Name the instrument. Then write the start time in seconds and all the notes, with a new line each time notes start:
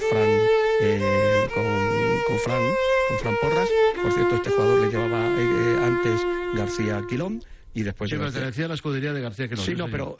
violin
0.00 A4
0.99 C5
1.49 A#4
2.47 C5
3.23 A#4
3.70 A4
3.96 F4
4.46 G4
4.94 F4